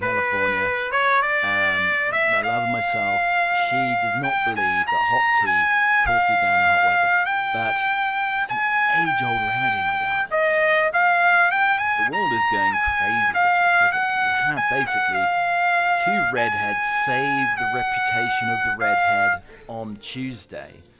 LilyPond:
\new Staff \with { instrumentName = "trumpet" } { \time 4/4 \tempo 4 = 99 b'4. cis''8 d''4. e''8 | f''2. g''8 gis''8 | ais''4 gis''4 f''2 | g''2 gis''4 g''4~ |
g''4 dis''4 f''4 g''8 gis''8 | ais''4 gis''4 f''4 fis''4 | gis''8 fis''8 f''2 gis''4~ | gis''4 fis''2 f''4 | }